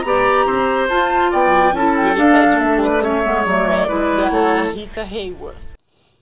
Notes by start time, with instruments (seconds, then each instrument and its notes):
0.00 bassoon B3, clarinet G4, flute A#5
0.07 oboe D5
0.45 bassoon C4, oboe C5
0.89 bassoon F4, clarinet F4, flute A5
1.30 bassoon B3, oboe D5, flute G5
1.72 bassoon C#4, clarinet E4, oboe A4, flute A5
1.96 flute G5
2.15 clarinet D4, bassoon D4, flute F5
2.59 bassoon A3, flute E5
2.83 oboe B4, flute D5
3.00 clarinet C#4, oboe C#5, flute E5
3.23 bassoon G#3, clarinet B3
3.45 bassoon F#3, clarinet A3, flute D5
3.88 bassoon G#3, clarinet E4, oboe B4
4.30 bassoon A3, oboe A4, flute C#5